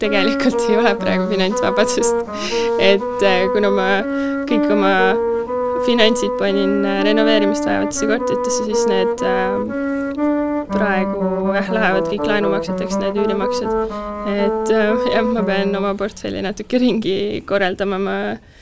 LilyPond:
\new Staff \with { instrumentName = "bassoon" } { \time 4/4 \tempo 4 = 121 cis'4 ais4 fis4 b4 | ais8 gis8 ais4 b2 | cis'4 d'4 ais4 b4~ | b4 cis'4 d'2 |
cis'8 b4 ais4 b4 cis'8~ | cis'8 d'4 g4 fis8 g8 fis8 | e8 d8 e8 fis8 g8 a8 b8 a8 | gis4 a4 b4 fis4 | }